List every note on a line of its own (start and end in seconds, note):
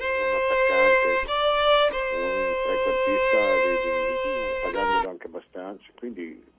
0.00 1.25 C5
1.27 1.90 D5
1.92 4.73 C5
4.74 5.05 A#4